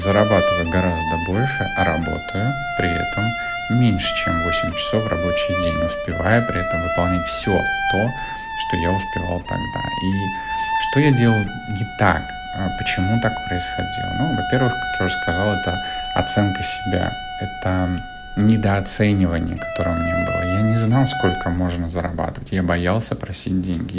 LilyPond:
\new Staff \with { instrumentName = "violin" } { \time 4/4 \tempo 4 = 89 d''4 a''4 g''4 f''4~ | f''2 e''4 d''4~ | d''4 e''2 g''4 | a''2 ais''4 a''4~ |
a''8 g''8 fis''2.~ | fis''1~ | fis''1~ | fis''4 e''2 fis''4 | }